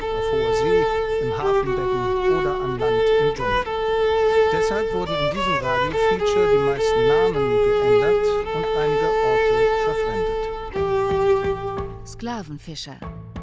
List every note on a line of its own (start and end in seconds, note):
0.00 1.40 A4
1.40 1.66 G4
1.66 2.78 F#4
2.78 3.35 A4
3.38 3.65 B4
3.65 5.06 A4
5.06 5.34 D5
5.35 5.62 C#5
5.62 5.90 B4
5.92 6.19 A4
6.19 6.75 G#4
6.77 7.33 A4
7.33 8.44 G#4
8.44 10.71 A4
10.73 11.86 G4